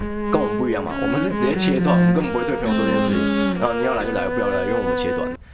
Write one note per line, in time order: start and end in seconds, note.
0.00 0.89 G#3
0.90 1.30 C#4
1.30 1.53 G#3
1.55 1.77 F#3
1.78 2.21 F3
2.21 2.65 A#3
2.69 3.12 C4
3.12 3.56 C#4
3.56 4.00 A#3
4.02 5.36 B3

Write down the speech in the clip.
跟我们不一样嘛。我们是直接切断，我们根本不会对朋友做这件事情。嗯、然后你要来就来，不要来，因为我们切断了。